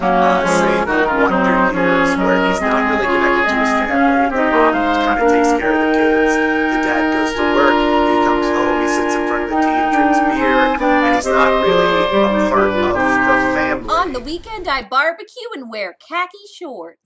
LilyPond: <<
  \new Staff \with { instrumentName = "flute" } { \time 4/4 \tempo 4 = 139 fis'4 gis'4 ais'4 c''4 | cis''4 dis''2 cis''4 | dis''4 f''4 dis''4 f''4~ | f''4 g''2.~ |
g''4 gis''8 ais''2 gis''8~ | gis''2 g''2 | gis''4 g''8 f''8 dis''4 d''4~ | d''2 c''2 | }
  \new Staff \with { instrumentName = "oboe" } { \time 4/4 cis'2 fis'8 f'8 dis'4 | gis'4 ais'4 gis'2~ | gis'2 g'4 c''4 | ais'1~ |
ais'1~ | ais'1 | c''4 d''4 c''2~ | c''4 b'4 g'2 | }
  \new Staff \with { instrumentName = "clarinet" } { \time 4/4 ais4 gis4 dis'8 cis'8 c'4 | cis'2 c'4 f'4 | c'4 cis'4 dis'2 | d'4 dis'2.~ |
dis'4 f'2.~ | f'2 dis'2~ | dis'4 d'4 g'4 gis'4 | g'8 dis'8 g'8 f'8 dis'2 | }
  \new Staff \with { instrumentName = "bassoon" } { \time 4/4 fis4 f4 dis4 fis4 | f4 fis4 gis4 cis4 | gis4 cis'4 c'8 ais8 gis4 | ais4 dis2. |
dis'4 d'2.~ | d'2 dis'4 d'4 | c'4 b4 c'4 f4 | g4 g,4 c2 | }
>>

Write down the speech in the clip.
uh, say the Wonder Years, where he's not really connected to his family. The mom kind of takes care of the kids. The dad goes to work. He comes home. He sits in front of the tea and drinks beer, and he's not really a part of the family. On the weekend, I barbecue and wear khaki shorts.